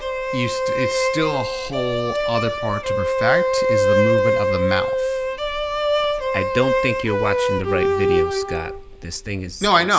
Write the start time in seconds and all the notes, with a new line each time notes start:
0.00 C5
1.72 D5
2.83 C5
5.37 D5
6.19 C5
7.06 B4
7.63 G4